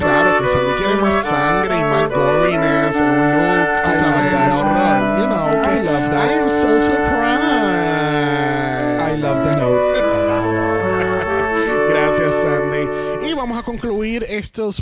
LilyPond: <<
  \new Staff \with { instrumentName = "flute" } { \time 4/4 \tempo 4 = 144 d''2~ d''8 e''8 fis''4 | e''4 d''4 e''4 fis''4~ | fis''2 a''4 g''4 | e''2 fis''2~ |
fis''1~ | fis''2 e''4 d''4~ | d''4 cis''2. | d''1 | }
  \new Staff \with { instrumentName = "oboe" } { \time 4/4 a'4 b'4. cis''8 d''4 | cis''4 b'4 a'2~ | a'2. b'4~ | b'4 a'2.~ |
a'1~ | a'2. b'4~ | b'4 a'2.~ | a'1 | }
  \new Staff \with { instrumentName = "clarinet" } { \time 4/4 fis'2 g'4 a'4~ | a'8 g'8 fis'4 e'4 d'4~ | d'1~ | d'4 cis'4 d'2~ |
d'1~ | d'2 e'4 fis'4 | e'2 fis'4 g'8 e'8 | fis'1 | }
  \new Staff \with { instrumentName = "bassoon" } { \time 4/4 d'4 b4 g4 d4 | a4 b4 cis'4 d'4~ | d'2 fis4 g4~ | g4 a4 d2~ |
d1~ | d4 d'4 cis'4 b4 | gis4 a4 fis4 a4 | d1 | }
>>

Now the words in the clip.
raro que Sandy quiere más sangre y más goriness en un look, tú I love sabes, that. de horror. You know. I que- love that. I'm so surprised. I love the notes. Qué cabrona. Gracias, Sandy. Y vamos a concluir estos